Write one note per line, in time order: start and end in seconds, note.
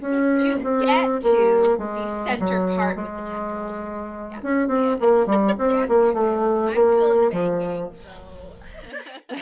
0.00 0.58 C#4
0.63 1.21 C4
1.23 1.77 A#3
1.77 2.36 G#3
2.39 2.95 F#3
2.95 4.40 G#3
4.42 4.67 C#4
4.67 4.96 C4
5.00 5.26 A#3
5.26 5.55 G3
5.58 5.87 C4
5.88 6.13 A#3
6.13 6.71 A3
6.74 7.31 A#3
7.31 7.90 F3